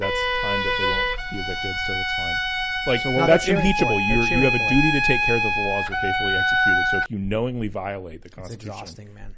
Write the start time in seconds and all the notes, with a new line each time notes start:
0.01 B4
1.17 F#5
3.55 G#5
5.91 F#5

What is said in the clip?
that's time that they won't be evicted. So that's fine. Like So that's they're cheering for impeachable. You're, you have a it. duty to take care that the laws are faithfully executed. So if you knowingly violate the Constitution, exhausting, man.